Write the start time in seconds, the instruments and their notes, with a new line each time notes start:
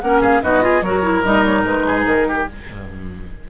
0.00 bassoon A#3, clarinet C#4, oboe A#4, flute F#5
0.21 oboe G#4, flute F5
0.42 bassoon B3, clarinet D#4, oboe F#4, flute D#5
0.61 clarinet F4, oboe G#4
0.81 bassoon F#3, clarinet F#4, oboe A#4, flute C#5
1.02 clarinet E4
1.24 bassoon G3, clarinet D#4, flute D#5
1.44 flute C#5
1.64 bassoon G#3, flute B4
1.86 oboe G#4
2.04 bassoon D#3, flute A#4
2.28 oboe G4